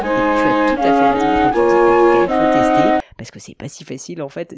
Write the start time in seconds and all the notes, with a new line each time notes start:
0.00 G#3 D#4 C5 G#5
0.73 C#4 G#4 F5
1.13 D#4 F#5
1.51 A#3 F4 C#5 G#5
2.25 C4 D#4 D#5 F#5